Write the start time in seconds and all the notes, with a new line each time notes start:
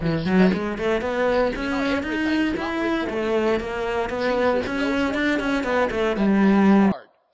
0.00 E3
0.25 F#3
0.53 G#3
0.78 A3
1.01 B3
1.55 C#4
2.02 D#4
2.56 E4
3.09 A3
3.60 A#3
4.09 B3
4.66 C#4
5.14 D4
5.39 C#4
5.63 B3
5.90 A3
6.16 G3